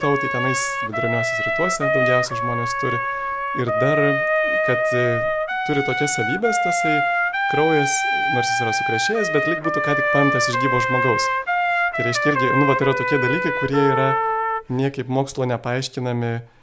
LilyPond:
\new Staff \with { instrumentName = "trumpet" } { \time 4/4 \tempo 4 = 131 cis''2 e''2 | dis''4 cis''2. | dis''1 | fis''2 f''2 |
g''1 | dis''4 d''2 c''4~ | c''4 f''4 e''8 d''8 c''4 | b'2 a'2 | }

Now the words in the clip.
tautai tenais viduriniuosius rytuose daugiausia žmonės turi. Ir dar, kad e, turi tokias savybės, tasai kraujas, nors jis yra sukrešėjęs, bet lik būtų ką tik paimtas iš gyvo žmogaus. Tai reiškia irgi, nu, va, tai yra tokie dalykai, kurie yra niekaip mokslo nepaaiškinami